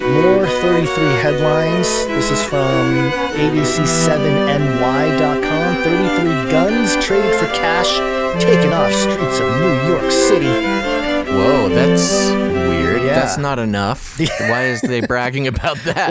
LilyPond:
<<
  \new Staff \with { instrumentName = "violin" } { \time 4/4 \tempo 4 = 144 b'4 dis''4 fis''4 dis''4~ | dis''4 e''4 fis''2~ | fis''8 e''4. d''4 e''4~ | e''4 g''4. f''8 e''8 f''8 |
g''4 f''2 e''4 | d''2 e''2 | c''4 f''2 e''4 | d''2 e''2 | }
  \new Staff \with { instrumentName = "violin" } { \time 4/4 fis'4 b'4 cis''4 b'4~ | b'2 cis''4 b'4 | a'8 g'2.~ g'8~ | g'1~ |
g'4 c''4 d''4. c''8~ | c''4 b'4 c''2 | g'4 c''8 b'8 c''8 d''8 g'4 | a'4 g'2. | }
  \new Staff \with { instrumentName = "viola" } { \time 4/4 dis'4 fis'2.~ | fis'4 e'8 dis'16 gis'16 fis'8 e'4 cis'8 | dis'4 b2 c'4~ | c'4 d'8 c'8 d'4 c'4 |
d'4 a'4 g'2 | a'4 g'2. | e'2 d'4 c'4~ | c'4 b4 c'4 b4 | }
  \new Staff \with { instrumentName = "cello" } { \time 4/4 b,4 b4 ais4 b4 | a4 gis4 ais4 b4 | b,4 e4 g4 c'4~ | c'4 b2 c'4 |
b4 a4 b4 c'4 | f4 g4 c2 | c'8 b8 a8 g8 a8 b8 c'4 | f4 g4 c2 | }
>>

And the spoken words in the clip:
More 33 headlines. This is from ABC7NY.com. 33 guns traded for cash taken off streets of New York City. Whoa, that's weird. Yeah. That's not enough. Why is they bragging about that?